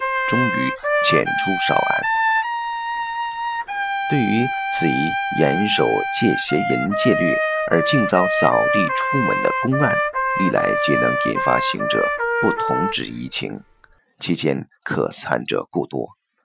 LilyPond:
\new Staff \with { instrumentName = "trumpet" } { \time 4/4 \tempo 4 = 148 c''2 d''4 g''4~ | g''4 a''4 ais''2~ | ais''4 g''2.~ | g''1 |
f''4 dis''2 d''4 | dis''4 d''4 c''2 | d''4 c''4 d''2 | c''4 d''4 ais'4 a'4 | }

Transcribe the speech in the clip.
终于遣出少安。”对于此一严守戒邪淫戒律而竟遭扫地出门的公案，历来皆能引发行者不同之疑情。其间可参者故多，